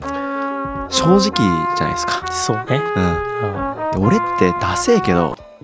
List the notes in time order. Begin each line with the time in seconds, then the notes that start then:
0.03 C#4
0.90 C4
1.33 F4
2.22 F#4
2.67 G#4
3.54 C#4
3.76 D#4
4.04 F4
4.86 F#4